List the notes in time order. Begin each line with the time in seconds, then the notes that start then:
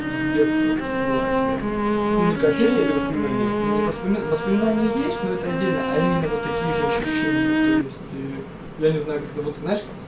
0.00 D#4
0.79 C4
1.60 G#3
2.35 C#4
3.14 G#3
3.92 A#3
5.45 C4
6.24 A#3
7.03 D#4